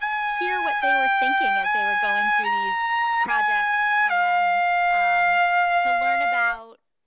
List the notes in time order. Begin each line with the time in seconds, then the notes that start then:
0.00 G#5
0.81 G5
1.64 G#5
2.44 A#5
3.28 G#5
4.09 F5